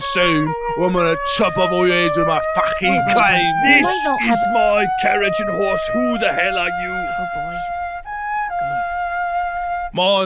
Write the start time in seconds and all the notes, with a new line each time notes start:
0.00 C#5
0.45 A#4
0.95 C#5
1.40 D#5
1.88 D5
2.32 D#5
2.82 F5
3.30 G5
3.77 G#5
4.26 F5
4.74 F#5
5.20 D#5
6.13 F5
8.04 G#5
8.49 F5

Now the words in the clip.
soon, or I'm gonna chop off all your heads with my fucking claim. This might not is have- my carriage and horse. Who the hell are you? Oh boy. My